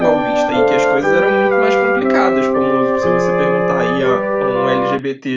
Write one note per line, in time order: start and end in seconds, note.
0.00 0.50 B3
0.00 1.01 D4
0.00 0.50 D5
0.00 0.50 G5
0.51 1.02 A3
0.51 1.01 C5
0.51 1.01 F5
1.01 2.01 G3
1.01 3.01 G4
1.01 2.01 B4
1.01 1.50 G5
1.50 2.00 F5
2.01 3.01 C4
2.01 4.01 C5
2.01 2.53 E5
2.53 4.99 D5
3.01 3.98 F3
3.01 4.01 G#4
3.98 4.98 G3
3.98 4.51 G4
3.98 4.99 B4
4.52 4.99 F4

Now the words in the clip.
mal vista e que as coisas eram muito mais complicadas, como se você perguntar aí a um LGBT